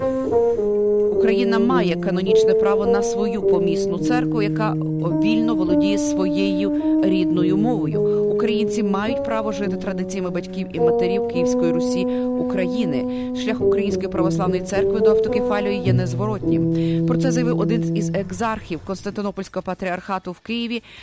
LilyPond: \new Staff \with { instrumentName = "tuba" } { \time 4/4 \tempo 4 = 106 c'8 ais8 gis4 g4 f4 | a4 ais4 g4 dis4~ | dis4 dis'4 d'2 | dis'4 dis4 gis2 |
cis'4 fis2 ais4 | b1 | g8 fis8 e8 fis8 g8 a8 b4 | b,4 e2. | }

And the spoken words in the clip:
Україна має канонічне право на свою помісну церкву, яка вільно володіє своєю рідною мовою. Українці мають право жити традиціями батьків і матерів Київської Русі України. Шлях Української православної церкви до автокефалії є незворотнім. Про це заявив один із екзархів Константинопольського патріархату в Києві,